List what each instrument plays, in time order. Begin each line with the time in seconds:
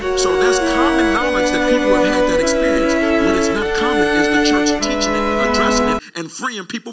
0.00 cello A#3, viola F#4, violin C#5 F#5
0.60 viola E4
1.19 cello B3, viola D4, violin B4
2.39 cello C#4, viola E4, violin E5
3.00 violin A4
3.58 cello D4, viola D4, violin F#5
4.79 cello G#3, violin B4 E5
5.39 viola B3